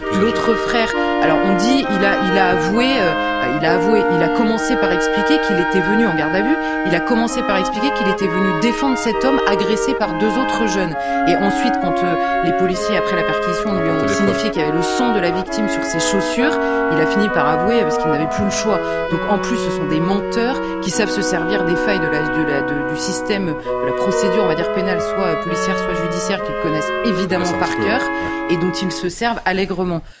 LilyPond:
<<
  \new Staff \with { instrumentName = "flute" } { \time 4/4 \tempo 4 = 66 dis''4 f''4 g''4 f''4~ | f''4 g''2. | gis''4 ais''2 gis''4 | f''8 fis''8 f''4 dis''4 e''4 |
fis''4 e''2 dis''4 | e''4 cis''2 b'4~ | b'2 dis''4 e''4 | dis''2 cis''2 | }
  \new Staff \with { instrumentName = "oboe" } { \time 4/4 ais'2 dis''4 c''4 | ais'1 | dis''8 c''8 cis''8 dis''16 f''16 dis''8 ais'8 c''4 | gis'4 cis''4 c''4 cis''4 |
ais'4 gis'4 fis'4.~ fis'16 ais'16 | b'2 ais'4 fis'4~ | fis'2 b'4. cis''8~ | cis''4 c''4 gis'2 | }
  \new Staff \with { instrumentName = "clarinet" } { \time 4/4 g'4 f'4 dis'2 | d'4 dis'2.~ | dis'8 gis'4. g'4 dis'4 | cis'8 dis'8 f'8 fis'8 gis'2 |
fis'4 e'8 dis'8 cis'4 b4~ | b8 gis'8 fis'4. e'8 dis'4~ | dis'2 fis'4 gis'4 | a'4 gis'8 fis'8 e'2 | }
  \new Staff \with { instrumentName = "bassoon" } { \time 4/4 dis'4 d'4 c'8 ais8 gis4 | ais4 dis2 dis'4 | c'8 gis8 dis'4 dis4 gis4 | cis'2 gis4 cis'4 |
dis'4 cis'8 b8 ais4 b8 ais8 | gis8 e8 fis2 b,4~ | b,2 b8 ais8 gis4 | fis4 gis4 cis2 | }
>>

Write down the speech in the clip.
L'autre frère, alors on dit, il a, il a avoué, euh, il a avoué, il a commencé par expliquer qu'il était venu en garde à vue. Il a commencé par expliquer qu'il était venu défendre cet homme agressé par deux autres jeunes. Et ensuite, quand les policiers après la perquisition lui ont signifié qu'il y avait le sang de la victime sur ses chaussures, il a fini par avouer parce qu'il n'avait plus le choix. Donc en plus, ce sont des menteurs qui savent se servir des failles de la, de du système, de la procédure, on va dire pénale, soit policière, soit judiciaire, qu'ils connaissent évidemment par cœur et dont ils se servent allègrement.